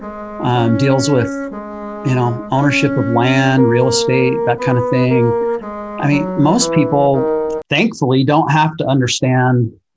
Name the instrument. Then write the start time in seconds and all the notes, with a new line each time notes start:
bassoon
0.00 G#3
0.52 C#4
1.50 G#3
2.51 C#4
3.55 A#3
4.57 B3
5.08 A#3
5.60 G#3
6.10 F#3
6.57 E3
7.12 D#3